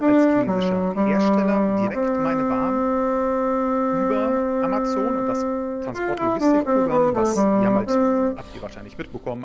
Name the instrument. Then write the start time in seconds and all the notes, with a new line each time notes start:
bassoon
0.00 D4
0.46 F#3
0.94 G3
1.92 C4
5.94 F4
6.17 E4
6.39 D4
6.65 C4
6.88 B3
7.13 A3
7.34 G3
7.86 C4